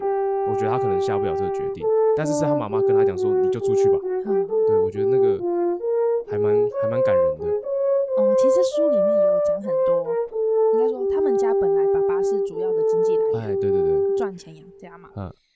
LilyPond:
\new Staff \with { instrumentName = "horn" } { \time 4/4 \tempo 4 = 134 g'1 | a'4 d'4 g'4 fis'4 | g'4 fis'8 g'8 a'4 g'4 | f'4 ais'4 gis'4 cis''8 c''8~ |
c''8 gis'8 cis''4 c''4. d''8~ | d''4. c''4 ais'8 a'4~ | a'8 g'2.~ g'8 | a'2 g'2 | }